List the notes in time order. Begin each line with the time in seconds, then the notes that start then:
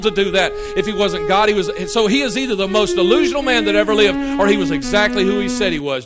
0.01 G#4
2.65 F#4
2.86 F4
3.42 D#4
3.87 C#4
4.82 B3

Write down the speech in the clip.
to do that if he wasn't God. He was, so he is either the most delusional man that ever lived or he was exactly who he said he was,